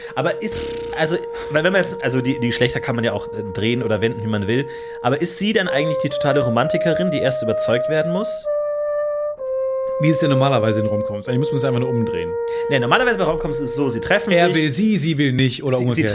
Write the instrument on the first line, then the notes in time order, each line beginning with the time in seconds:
horn
0.00 A#4
5.64 C5
6.09 D5
6.58 D#5
8.44 D5
9.37 C5
11.25 A#4